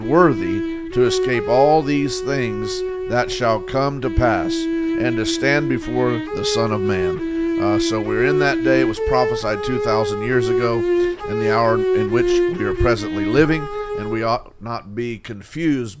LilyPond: \new Staff \with { instrumentName = "viola" } { \time 4/4 \tempo 4 = 134 e'2 fis'4 gis'4 | fis'1~ | fis'4 e'2.~ | e'4 dis'4 gis'4 fis'4 |
e'2 fis'4 e'4 | a'4 gis'2 fis'4 | f'4 gis'4 fis'4 f'4 | fis'8 f'8 dis'4 gis'2 | }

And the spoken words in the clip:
worthy to escape all these things that shall come to pass and to stand before the son of man uh, so we're in that day. It was prophesied 2,000 years ago, and the hour in which we are presently living, and we ought not be confused,